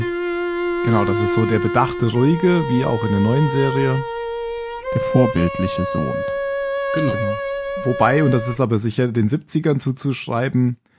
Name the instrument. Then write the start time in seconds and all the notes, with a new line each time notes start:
violin
0.00 F4
2.14 A#4
4.83 C5
5.35 C#5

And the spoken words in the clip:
Genau, das ist so der bedachte, ruhige, wie auch in der neuen Serie. Der vorbildliche Sohn. Genau. Genau. Wobei, und das ist aber sicher den 70ern zuzuschreiben,